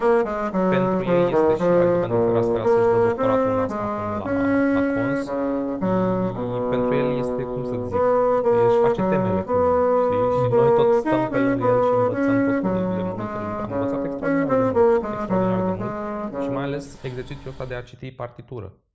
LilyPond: \new Staff \with { instrumentName = "bassoon" } { \time 4/4 \tempo 4 = 114 ais8 gis8 fis4 f8 dis8 f4 | ais,4 ais4 c'4 gis4 | cis'2 cis4 fis4 | b,2. b4 |
ais4 fis4 b2 | ais4 dis'8 cis'8 b4 cis'4 | fis4 gis4 cis4 cis'8 c'8 | ais8 gis8 fis4 gis4 cis4 | }